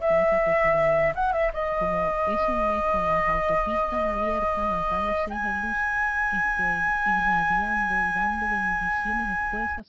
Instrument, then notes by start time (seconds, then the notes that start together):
flute
0.00 E5
1.15 F#5
1.32 E5
1.53 D#5
5.29 G#5